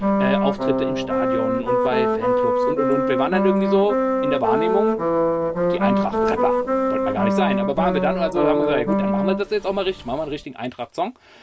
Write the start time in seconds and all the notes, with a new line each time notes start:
0.00 G3
0.57 C3
1.07 C4
1.65 B3
1.90 A3
2.20 B3
2.75 C4
3.30 G3
3.87 C4
4.41 A3
4.97 E3
5.54 F3
5.78 G3
6.11 A3
6.35 B3
6.66 C4
7.16 G3
7.76 F#3
8.33 D3
8.85 G3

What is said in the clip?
äh, Auftritte im Stadion und bei Fanclubs und und und. Wir waren dann irgendwie so in der Wahrnehmung die Eintracht-Rapper. Wollten wir gar nicht sein, aber waren wir dann, also haben wir gesagt, ja gut, dann machen wir das jetzt auch mal richtig, machen wir einen richtigen Eintracht-Song,